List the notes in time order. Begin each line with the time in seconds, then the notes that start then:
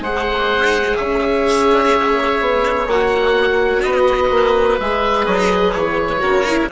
0.00 G#3 G#4 C5 F#5
0.96 C#4 C#5 E5
2.40 B3
2.87 A#3 F#4 F#5
3.83 B3 B4 D#5
4.30 A#3
4.79 G#3 G#4 E5
5.25 F#3 D#5
5.72 E3 C#5
6.18 C#3 F#4 A#4
6.48 E4